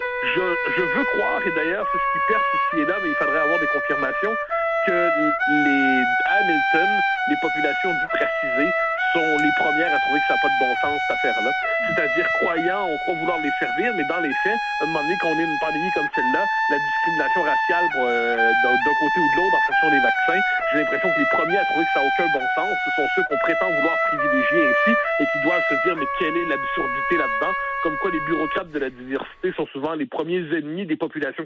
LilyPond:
\new Staff \with { instrumentName = "trumpet" } { \time 4/4 \tempo 4 = 67 b'2 cis''4 d''4~ | d''4 e''4 fis''4 g''4 | fis''4 e''4 fis''4 g''4 | fis''4 e''4 fis''2 |
gis''2 a''2 | fis''8 g''8 a''4 g''8 fis''8 e''4 | g''4 fis''4 e''4 d''4 | e''4 cis''2. | }